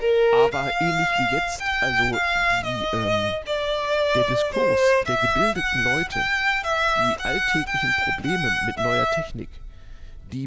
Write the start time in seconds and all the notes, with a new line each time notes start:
0.00 A#4
0.51 F5
1.59 G5
2.12 F5
2.63 D#5
3.46 D5
4.52 C5
5.05 E5
5.55 F#5
6.11 G5
6.63 E5
7.19 F#5
7.66 G5
8.23 F#5
8.76 E5